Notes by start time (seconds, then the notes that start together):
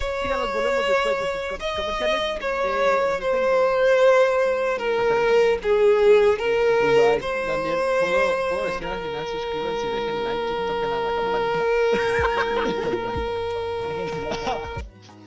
0.00 C#5
1.59 D#5
2.40 C#5
3.20 C5
4.78 A#4
5.63 G#4
6.39 A#4
7.21 C5
8.81 A#4